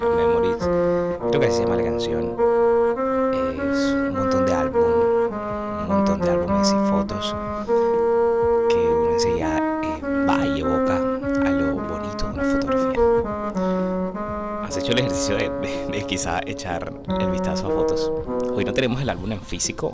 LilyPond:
\new Staff \with { instrumentName = "bassoon" } { \time 4/4 \tempo 4 = 102 ais4 f4 ais,2 | ais4 c'4 cis'4 c'4 | ais4 gis4 g8 f8 g4 | gis4 ais2. |
dis'4 cis'4 c'4 cis'4 | gis4 cis'8 c'8 ais8 gis8 fis4 | gis4 cis2.~ | cis4 fis4 dis4 b,4 | }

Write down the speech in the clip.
Memories, creo que así se llama la canción, es un montón de álbum, un montón de álbumes y fotos que uno enseguida eh, va y evoca a lo bonito de una fotografía. ¿Has hecho el ejercicio de, quizá echar el vistazo a fotos? Hoy no tenemos el álbum en físico,